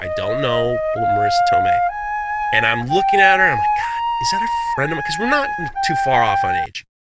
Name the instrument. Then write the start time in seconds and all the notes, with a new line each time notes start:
flute
0.00 D#5
0.95 F5
1.88 G#5
2.88 G5
3.35 G#5
3.81 A#5
4.74 G#5
5.74 G5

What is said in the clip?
I don't know Marisa Tomei. And I'm looking at her and I'm like, God, is that a friend of mine? Because we're not too far off on age.